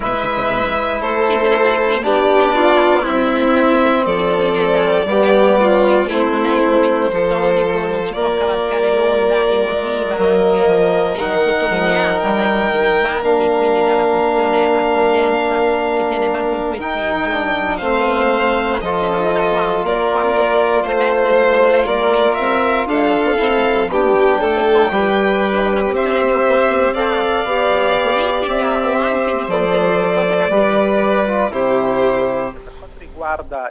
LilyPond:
<<
  \new Staff \with { instrumentName = "violin" } { \time 4/4 \tempo 4 = 59 e''4 c''4 d''4 e''4 | d''2 c''2 | d''2 dis''4 fis''4 | g''4 f''2.~ |
f''8 g''4 f''4 dis''4 d''8~ | d''8 c''4 d''8 e''8 f''4 g''8~ | g''4. e''4 f''4. | e''4 d''2 c''4 | }
  \new Staff \with { instrumentName = "violin" } { \time 4/4 b'4 a'4 g'8 f'8 e'4 | a'4 g'8 f'8 e'4 a'4 | ais'1~ | ais'1~ |
ais'4. c''4 a'4 ais'8~ | ais'8 c''4 ais'4 a'4 g'8 | a'8 b'4 c''4 d''4.~ | d''8 c''4. b'4 g'4 | }
  \new Staff \with { instrumentName = "trombone" } { \time 4/4 e'2 d'4 c'4~ | c'4 b4 c'4 f'4~ | f'2 ais4 dis'4~ | dis'4 d'2.~ |
d'8 dis'8 d'8 c'4 f'4.~ | f'2. e'8 d'8~ | d'8 g'2 a'8 g'4~ | g'4 a'4 g'8. f'16 e'4 | }
  \new Staff \with { instrumentName = "bassoon" } { \time 4/4 gis4 a4 b4 c'4 | f4 g4 a4 f4 | ais4. gis8 fis8 f8 dis8 f8 | g8 dis8 ais2.~ |
ais8 dis'4 a4 f4 ais8~ | ais8 a4 ais8 c'8 d'8 c'8 b8 | a8 g4 c'4. b4 | c'4 f4 g4 c4 | }
>>